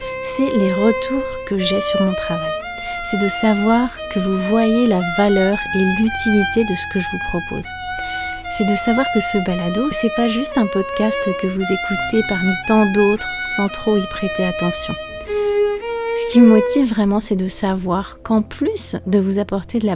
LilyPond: \new Staff \with { instrumentName = "violin" } { \time 4/4 \tempo 4 = 114 c''2. d''4 | dis''4 f''2~ f''8 dis''8~ | dis''4. f''8 fis''8 gis''4 g''8~ | g''8 gis''2 fis''4. |
f''2 dis''2 | cis''2 f''4 fis''4 | gis''4 fis''4 dis''2~ | dis''4 gis'4 ais'4 b'4 | }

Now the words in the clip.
c'est les retours que j'ai sur mon travail. C'est de savoir que vous voyez la valeur et l'utilité de ce que je vous propose c'est de savoir que ce balado, c'est pas juste un podcast que vous écoutez parmi tant d'autres sans trop y prêter attention. Ce qui me motive vraiment, c'est de savoir qu'en plus de vous apporter de la